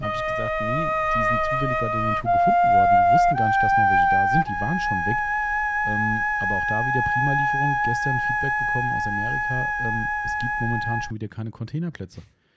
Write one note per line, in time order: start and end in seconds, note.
0.01 2.23 D#5
2.24 3.33 F5
3.33 4.44 G5
4.44 11.11 G#5